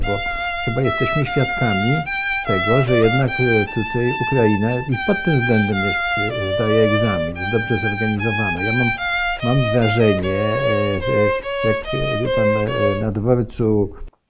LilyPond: \new Staff \with { instrumentName = "violin" } { \time 4/4 \tempo 4 = 147 f''2 e''4 f''4~ | f''4 g''4 e''4 d''8 f''8 | g''4 a''2. | g''2 f''4. d''8~ |
d''2 g''2 | gis''4 g''4 f''4 dis''4 | f''8 dis''8 cis''2 c''4 | cis''4 dis''4 c''4 cis''4 | }